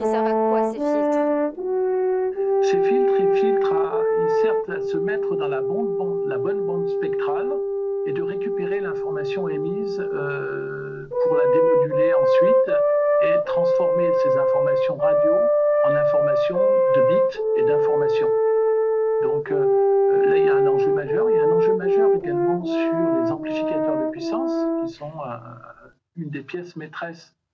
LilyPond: \new Staff \with { instrumentName = "horn" } { \time 4/4 \tempo 4 = 77 a4 d'4 fis'4 g'4~ | g'4 a'4 g'2~ | g'1~ | g'2~ g'16 b'4 c''8.~ |
c''16 d''4 c''2 d''8.~ | d''4~ d''16 c''4 a'4.~ a'16~ | a'4 g'2 a'4 | g'8 f'8 e'4 dis'4 e'4 | }